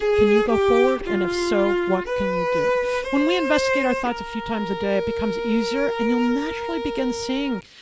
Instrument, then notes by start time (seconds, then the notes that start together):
violin
0.00 G#4
0.49 G4
1.05 F4
2.05 B4
3.03 C5
4.06 A#4